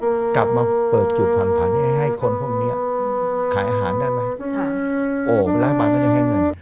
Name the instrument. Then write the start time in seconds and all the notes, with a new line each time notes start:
bassoon
0.00 A#3
2.19 B3
4.38 C#4
5.44 D4